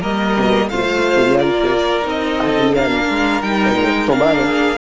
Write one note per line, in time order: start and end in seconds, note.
0.00 0.70 G3
0.00 0.70 A#3
0.00 0.68 A#4
0.00 0.68 D#5
0.68 1.37 A3
0.68 2.02 F4
0.68 1.39 C5
0.68 1.37 F5
1.37 2.05 A#3
1.37 2.41 A#4
1.37 2.06 D5
2.02 2.73 C4
2.02 2.70 D#4
2.09 2.74 D#5
2.41 2.75 A4
2.74 3.09 A#3
2.74 3.42 D4
2.74 4.44 A#4
2.74 3.41 F5
3.09 3.41 G#3
3.41 3.75 G3
3.41 4.10 D#4
3.41 4.09 G5
3.75 4.09 G#3
4.12 4.77 A#3
4.12 4.77 D4
4.12 4.77 F5
4.44 4.77 G#4